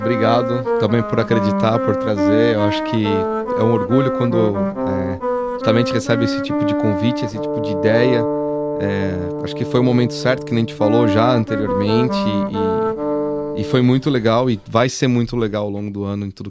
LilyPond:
\new Staff \with { instrumentName = "bassoon" } { \time 4/4 \tempo 4 = 139 c'4. ais8 gis4 g4 | c'4 d'4 dis'4 a4 | b4 c'4 f8 g8 c4 | b4 c'4 cis'4 d'4~ |
d'4 d2.~ | d1~ | d4 d'4. cis'8 b8 a8 | g4 a4 d2 | }